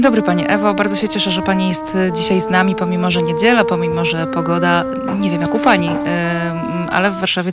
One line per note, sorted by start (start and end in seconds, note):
0.00 1.03 D4
1.03 2.07 D#4
2.07 3.10 A3
3.13 4.15 A#3
4.15 5.17 C4
5.17 6.20 D4
6.21 7.24 E4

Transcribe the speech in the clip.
dobry Pani Ewo, bardzo się cieszę, że Pani jest dzisiaj z nami, pomimo, że niedziela, pomimo, że pogoda, nie wiem jak u Pani, ale w Warszawie